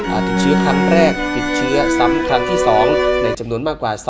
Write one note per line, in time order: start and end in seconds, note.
0.00 1.14 C#4
0.00 1.11 A#4
0.00 2.25 F#5
0.06 1.13 F#3
1.13 3.35 B3
1.13 1.71 D4
1.13 3.35 B4
1.71 2.26 E4
2.28 3.35 F#4
2.28 3.35 D5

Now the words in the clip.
ติดเชื้อครั้งแรก ติดเชื้อซ้ำครั้งที่ 2 ในจำนวนมากกว่า